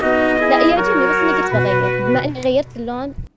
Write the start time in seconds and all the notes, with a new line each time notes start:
0.00 B3 D#4 F#4 D#5
0.38 E4 G#4
0.74 F#3 F#4 A#4 C#5
1.50 B2 B4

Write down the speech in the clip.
لا يعجبني بس إني قلت بغير. بما إني غيرت اللون